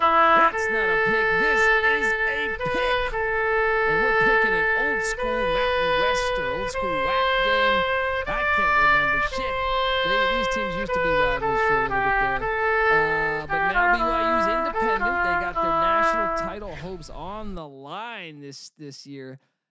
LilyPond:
\new Staff \with { instrumentName = "oboe" } { \time 4/4 \tempo 4 = 116 e'4 a'2.~ | a'4 b'4 a'2~ | a'2 b'2~ | b'4 c''2. |
d''2 c''2~ | c''4 b'4 a'4 g'4 | a'2 g'8 f'8 e'4~ | e'8 a'8 f'4 e'2 | }